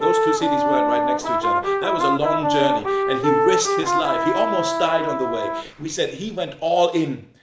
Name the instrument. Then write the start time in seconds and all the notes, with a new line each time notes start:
trombone
0.00 A4
0.40 D4
1.24 E4
1.43 F4
1.63 G4
1.83 E4
1.99 F4
2.24 E4
2.41 D4
2.84 G4
3.23 A4
3.64 G4
3.85 F4
4.04 E4